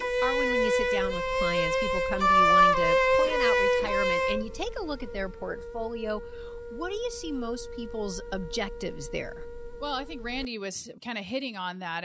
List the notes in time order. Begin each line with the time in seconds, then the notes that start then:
0.00 B4
1.10 C5
2.20 D5
2.73 C5
3.29 B4
3.87 C5
4.41 A#4